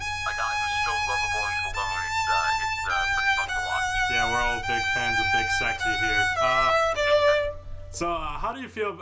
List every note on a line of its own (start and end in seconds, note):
0.00 1.73 G#5
1.73 2.89 A5
2.89 3.47 G5
3.48 4.63 F#5
4.63 5.78 G5
5.79 6.36 F#5
6.36 6.93 E5
6.95 7.53 D5